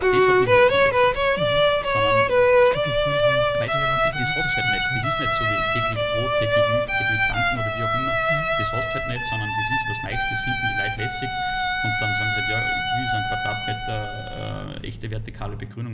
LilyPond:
\new Staff \with { instrumentName = "violin" } { \time 4/4 \tempo 4 = 131 fis'4 b'8 cis''8 b'8 cis''8 d''4 | cis''4 b'4 d''2 | e''4 fis''2 e''4~ | e''4 d''2 g''4 |
f''8 e''2.~ e''8 | a''2 g''2 | fis''1~ | fis''1 | }